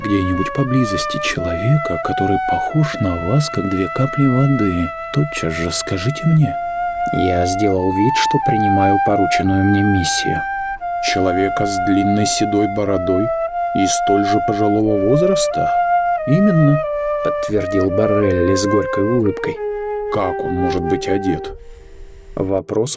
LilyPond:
\new Staff \with { instrumentName = "flute" } { \time 4/4 \tempo 4 = 89 cis''4 d''4 e''4 fis''4 | e''1~ | e''4. f''2 a''8~ | a''8 g''4 f''8 g''2 |
f''2. e''4 | f''2 d''4 f''4 | dis''4 d''4 dis''8 d''8 c''4~ | c''8 ais'8 gis'4 g'2 | }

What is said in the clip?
где-нибудь поблизости человека, который похож на вас, как две капли воды, тотчас же скажите мне». Я сделал вид, что принимаю порученную мне миссию человека с длинной седой бородой и столь же пожилого возраста? Именно, подтвердил Барелли с горькой улыбкой. Как он может быть одет? Вопрос